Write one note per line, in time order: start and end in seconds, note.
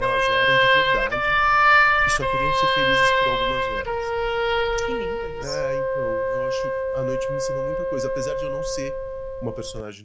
0.00 1.09 C5
1.11 2.20 D5
2.21 3.84 C5
3.85 5.45 A#4
5.45 9.80 C5